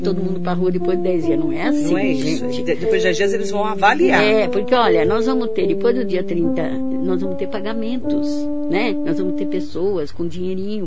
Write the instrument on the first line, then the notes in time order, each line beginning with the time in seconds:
tuba
0.00 F3
0.80 F4
1.22 E4
1.61 D4
2.00 C4
2.40 B3
2.81 A3
3.20 G3
4.00 C4
4.40 B3
4.81 A3
5.59 G3
6.42 C4
7.20 C#4
8.03 D4